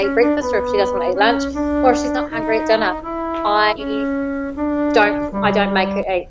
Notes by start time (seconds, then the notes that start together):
0.00 C#4
0.20 D4
0.39 B3
1.13 C#4
1.53 D4
2.30 D#4
3.03 E4
3.77 C#4
4.55 D4
5.32 G3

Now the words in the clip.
to eat breakfast, or if she doesn't want to eat lunch, or if she's not hungry at dinner, I don't I don't make her eat.